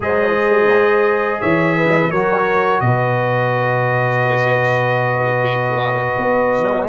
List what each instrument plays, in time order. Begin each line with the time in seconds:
0.00 tuba G#3, trombone G#4, horn C5, trumpet D#5
1.40 tuba E3, horn C#5, trumpet E5
1.76 horn B4
2.10 tuba F#3, trombone F#4, horn A#4, trumpet C#5
2.80 tuba B2, horn B4, trumpet D#5
6.17 tuba B3